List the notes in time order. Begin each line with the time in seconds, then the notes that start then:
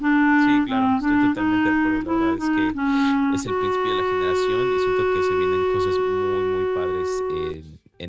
0.00 D4
0.66 C4
1.01 D4
1.34 D#4
2.05 E4
2.37 D#4
2.74 C#4
3.44 F#4